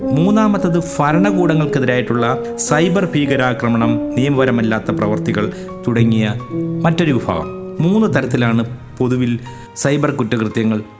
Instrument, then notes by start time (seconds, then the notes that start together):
tuba
0.00 C4
0.55 C#4
1.10 D4
1.63 G#3
2.15 A#3
2.67 B3
3.24 C#4
3.80 D4
4.35 G3
4.59 F#3
4.85 E3
5.40 F#3
5.97 B2
6.50 E3
7.04 F#3
8.09 B2